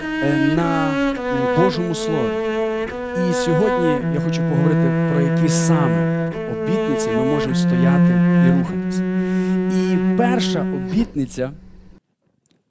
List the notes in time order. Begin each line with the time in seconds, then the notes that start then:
0.00 D#4
0.61 C#4
1.15 B3
1.72 A3
2.90 B3
4.01 E3
6.33 A3
7.49 F3
8.67 F#3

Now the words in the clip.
е, на Божому Слові. І сьогодні я хочу поговорити про які саме обітниці ми можемо стояти і рухатись. І перша обітниця,